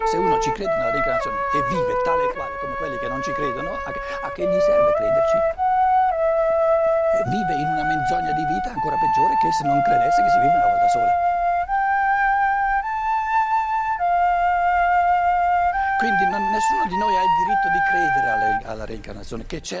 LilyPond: \new Staff \with { instrumentName = "flute" } { \time 4/4 \tempo 4 = 103 a'4 e''4 cis''4 b'4 | cis''2.~ cis''8 d''8~ | d''8 e''4 fis''4 e''4.~ | e''8 fis''2~ fis''8 a''4~ |
a''8 f''2.~ f''8 | g''2 a''2 | f''2. g''4 | a''4 ais''4 g''2 | }